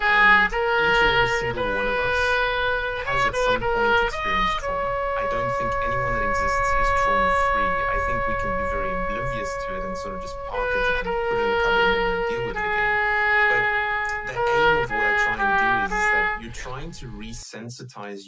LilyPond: \new Staff \with { instrumentName = "oboe" } { \time 4/4 \tempo 4 = 117 gis'4 ais'2 b'4~ | b'2 cis''8 b'8 ais'4 | dis''4 cis''2.~ | cis''1~ |
cis''1~ | cis''8 b'4 ais'2~ ais'8~ | ais'8 gis'2.~ gis'8 | ais'4 gis'4 g'4 gis'4 | }